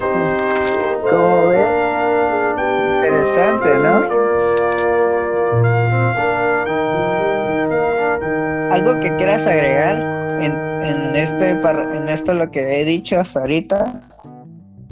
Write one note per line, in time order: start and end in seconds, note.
0.00 0.76 C4
0.00 1.53 D#4
0.00 1.01 G4
0.00 1.00 C5
0.79 1.01 A#3
1.01 1.52 A3
1.01 1.53 C5
1.01 2.56 F5
1.53 2.56 A#3
1.53 3.06 D4
1.53 2.29 A#4
2.29 2.55 G#4
2.56 3.07 B3
2.56 3.59 G4
2.56 3.08 G5
3.06 4.09 C4
3.06 3.59 C4
3.06 3.59 D#5
3.59 4.07 A3
3.59 6.16 F4
3.59 4.09 F5
4.07 5.48 A#3
4.07 5.89 A#3
4.07 5.63 D5
5.51 6.15 A#2
5.63 6.65 F5
5.89 6.15 C4
6.16 6.66 A#3
6.16 6.67 D4
6.16 12.29 A#4
6.65 6.92 D#3
6.65 7.96 D#4
6.65 7.68 G5
6.93 7.18 F3
7.18 7.43 G3
7.45 7.69 D#3
7.69 8.21 A#3
7.69 8.20 F5
7.96 8.20 D4
8.20 11.28 D#3
8.20 12.29 D#4
8.20 12.29 G5
11.28 12.29 D#4